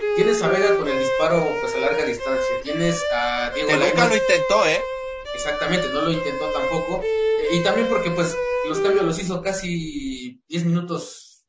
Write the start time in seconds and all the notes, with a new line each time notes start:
0.00 G#4
0.43 G4
0.84 C5
1.29 A#4
2.18 C5
2.66 D5
3.50 C5
5.24 D5
6.11 C5
7.01 A4
7.44 C5
8.29 B4
8.72 G4